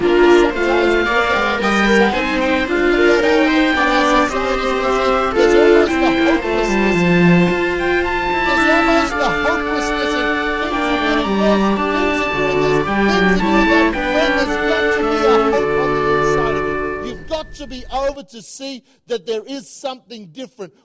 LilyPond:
<<
  \new Staff \with { instrumentName = "oboe" } { \time 4/4 \tempo 4 = 112 ais'4 f''2 g''4 | gis''8 g''8 f''4 g''2 | dis''4 e''4 f''4 g''4 | a''2~ a''8 g''8 a''4~ |
a''4 f''4 fis''2 | g''4 ais''4 a''2 | g''4 a''4 g''4 fis''4 | e''4 d''2. | }
  \new Staff \with { instrumentName = "viola" } { \time 4/4 f'4 c''4 d''4 dis''8 ais'8 | c''4. ais'4 c''8 d''4 | c''2 a'4 c''4~ | c''2.~ c''8. d''16 |
e''4 d''2.~ | d''1~ | d''4 cis''16 d''16 cis''8 b'4 a'4~ | a'1 | }
  \new Staff \with { instrumentName = "viola" } { \time 4/4 d'4 f'4 ais'2 | dis'4 f'4 dis'4 d'4 | g'2 f'4 e'4 | f'1 |
e'4 a'2. | d'4 g'2 fis'4 | g'4 e'4 d'2~ | d'8 cis'8 fis'2. | }
  \new Staff \with { instrumentName = "cello" } { \time 4/4 ais4 a4 ais8 gis8 g4 | c'4 d'4 dis'4 b4 | c'2 d'4 c'8 ais8 | a8 g8 f4 f'4. e'8 |
d'8 cis'8 d'2. | ais8 a8 g4 d'4 d4 | g8 fis8 g8 a8 b8 cis'8 d'4 | a4 d2. | }
>>